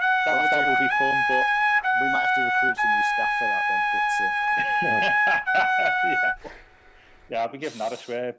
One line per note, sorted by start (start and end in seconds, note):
0.00 0.90 F#5
0.90 1.81 G#5
1.83 2.74 F#5
2.76 5.45 G#5
5.45 6.36 F#5